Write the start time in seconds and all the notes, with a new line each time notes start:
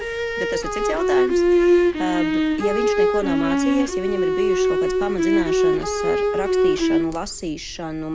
0.00 A#4
0.63 G#4
0.97 F#4
1.28 F4
1.94 D#4
2.59 G#4
3.22 C#4
3.87 F#4
5.17 E4
5.45 F#4
5.81 G#4
6.44 F#4
6.79 E4